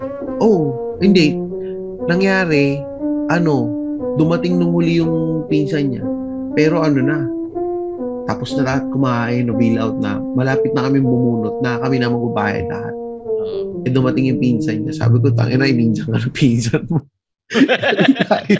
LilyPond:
\new Staff \with { instrumentName = "tuba" } { \time 4/4 \tempo 4 = 120 cis'8 c'8 ais4 f4 fis4 | b4 cis'4 d'2 | b4 c'4 b4 g4 | c'4 d'4 e'4 f'4 |
b4 c'4 cis'4 c'4~ | c'4 a4 ais2~ | ais2~ ais8 a8 g8 f8 | dis8 d8 dis4 ais,4 dis4 | }